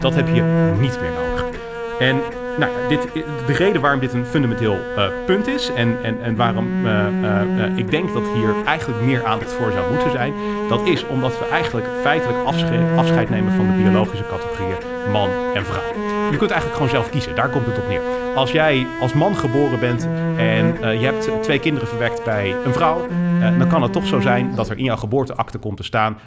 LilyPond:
\new Staff \with { instrumentName = "cello" } { \time 4/4 \tempo 4 = 78 e4 b4 ais4 b4 | ais4 b2.~ | b16 fis2 gis4 ais8.~ | ais16 b4 gis4 ais4 b8.~ |
b16 e4 fis4 ais4 b8.~ | b16 ais8 gis8 ais4 b4.~ b16~ | b16 e'4.~ e'16 e4 a4 | ais4 b4 f4 g4 | }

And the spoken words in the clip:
Dat heb je niet meer nodig. En nou ja, dit, de reden waarom dit een fundamenteel uh, punt is en, en, en waarom uh, uh, ik denk dat hier eigenlijk meer aandacht voor zou moeten zijn, dat is omdat we eigenlijk feitelijk afscheid nemen van de biologische categorieën man en vrouw. Je kunt eigenlijk gewoon zelf kiezen, daar komt het op neer. Als jij als man geboren bent en je hebt twee kinderen verwekt bij een vrouw, uh, dan kan het toch zo zijn dat er in jouw geboorteakte komt te staan,